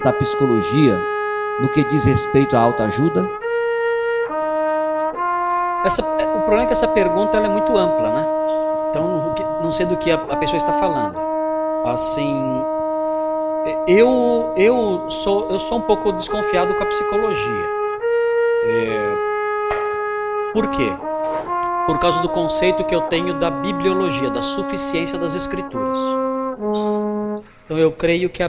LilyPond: \new Staff \with { instrumentName = "trombone" } { \time 4/4 \tempo 4 = 70 gis'1 | ais'4 dis'4 f'4 dis'4~ | dis'1 | d'4 dis'2.~ |
dis'2. gis'4~ | gis'4 ais'4 gis'2 | cis'8 dis'8 f'4 dis'4 cis'4~ | cis'2 c'4 gis4 | }